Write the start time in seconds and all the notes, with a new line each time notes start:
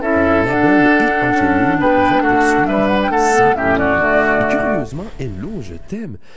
0.00 C#4 E4 A4 E5
0.46 D4 F#5
1.33 C#4
1.79 B3 B4 G5
2.20 A3 F#4 F#5
2.65 G3 B4 E5
2.87 F#5
3.02 G5
3.09 A3 A4 F#5
3.32 B3
3.53 A2 C#4 G4 E5
3.77 F#4 D5
3.97 D3 A3